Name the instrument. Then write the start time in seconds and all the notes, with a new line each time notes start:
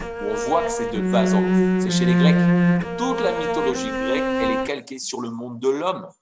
cello
0.00 A#3
0.94 F#3
1.87 F3
2.82 A#3
3.73 C4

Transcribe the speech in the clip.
on voit que c'est de bas en haut. C'est chez les Grecs. Toute la mythologie grecque, elle est calquée sur le monde de l'homme.